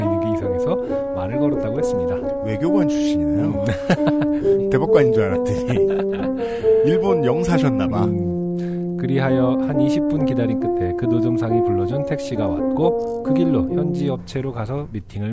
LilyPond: \new Staff \with { instrumentName = "tuba" } { \time 4/4 \tempo 4 = 136 e'4 b4 cis'4 d'8 cis'8 | b4 cis'4 d'2 | cis'4 d'4 g4 a4 | b4 g4 c'8 ais8 a4 |
ais4 c'4 f2~ | f4 c'4 d'4 c'4 | f'4 e'4 f'4 cis'4 | d'8 c'8 ais4 c'4 f4 | }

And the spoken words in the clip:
있는 게 이상해서 말을 걸었다고 했습니다. 외교관 출신이네요. 음. 대법관인 줄 알았더니 일본 영사셨나 봐. 음, 그리하여 한 20분 기다린 끝에 그 노점상이 불러준 택시가 왔고 그 길로 현지 업체로 가서 미팅을